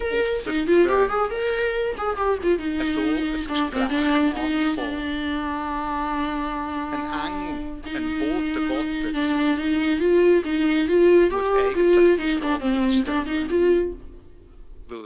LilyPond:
\new Staff \with { instrumentName = "viola" } { \time 4/4 \tempo 4 = 138 ais'4 dis'8 f'8 g'8 gis'8 ais'4~ | ais'8 gis'8 g'8 f'8 dis'2 | d'8 c'8 d'4 dis'4 d'4~ | d'1~ |
d'2 dis'2~ | dis'4 d'4 dis'4 f'4 | dis'4 f'4 g'4 f'4 | dis'8 d'8 c'4 d'8 dis'8 f'4 | }